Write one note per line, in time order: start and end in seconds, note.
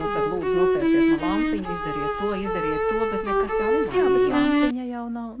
0.00 0.41 G#4
0.42 0.80 F#4
0.80 1.18 E4
1.18 1.59 D#4
1.64 2.45 G#4
2.45 3.26 A4
3.26 3.46 G4
3.48 3.89 A4
3.91 4.30 F#4
4.30 4.71 D4